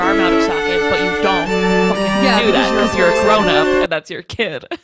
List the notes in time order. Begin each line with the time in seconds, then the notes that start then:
0.00 C#4 E4 A4 E5
0.49 D4 F#5
1.22 G5
1.45 F#3 A4 D5 A5
1.93 G3 G4 A#5
2.41 C4 D#5 A5
2.91 A3 C5
3.38 D4 F#4 D5
3.63 C5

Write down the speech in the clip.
arm out of socket but you don't fucking Yeah, do because that you're because you're a grown up and that's your kid